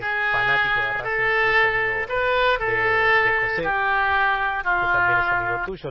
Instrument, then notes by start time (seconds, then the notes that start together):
oboe
0.01 G#4
1.03 A4
2.08 B4
2.59 A4
3.63 G4
4.64 F4